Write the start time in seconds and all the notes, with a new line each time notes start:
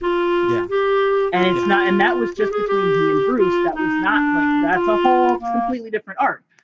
0.01 F4
0.68 G4
1.32 F4
2.36 G4
2.51 G#4
2.67 G4
3.36 F4
3.72 D#4
4.07 D4
4.72 F4
5.39 A#3